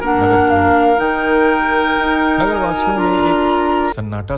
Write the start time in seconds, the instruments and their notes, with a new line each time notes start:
0.00 bassoon A#3, clarinet D4, oboe A#4, flute F#5
0.50 flute F5
0.96 bassoon D#3, clarinet D#4, flute G5
1.98 bassoon D#4
2.49 flute G#5
2.94 bassoon D4, clarinet F4, flute A#5